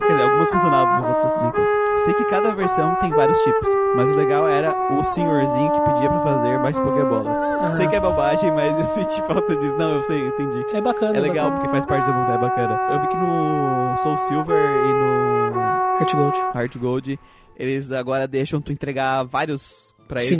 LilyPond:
\new Staff \with { instrumentName = "trombone" } { \time 4/4 \tempo 4 = 116 gis'4 f'4 dis'4 gis'4~ | gis'4 fis'4 a'4 g'4~ | g'4 fis'4 d'2~ | d'4 c'4 d'4 dis'4~ |
dis'2 gis'2~ | gis'2 cis'4 fis'4~ | fis'1 | gis'2 fis'2 | }